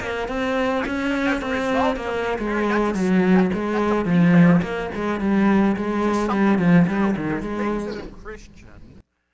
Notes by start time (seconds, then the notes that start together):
0.00 A#3
0.28 C4
0.85 C#4
1.41 C4
1.96 A#3
2.38 G#3
2.94 F#3
3.54 G#3
4.05 F3
4.62 A#3
4.94 G#3
5.20 G3
5.76 G#3
6.30 G3
6.58 F3
6.87 G3
7.16 D#3
7.42 G#3